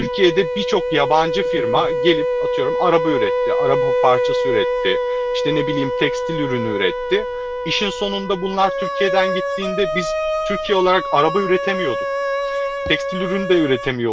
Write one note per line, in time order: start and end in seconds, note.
0.00 8.57 B4
8.59 9.61 C#5
9.61 10.69 D#5
10.69 13.90 C#5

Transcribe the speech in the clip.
Türkiye'de birçok yabancı firma gelip atıyorum araba üretti, araba parçası üretti, işte ne bileyim tekstil ürünü üretti. İşin sonunda bunlar Türkiye'den gittiğinde biz Türkiye olarak araba üretemiyorduk. Tekstil ürünü de üretemiyor